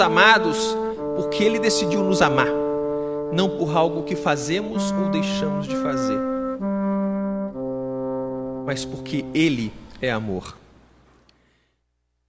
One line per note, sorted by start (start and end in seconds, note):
0.00 0.94 A3
0.95 4.70 D3
4.73 5.65 G3
5.65 6.58 C4
6.58 7.51 G3
7.51 9.38 C3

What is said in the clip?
amados porque Ele decidiu nos amar, não por algo que fazemos ou deixamos de fazer, mas porque Ele é amor.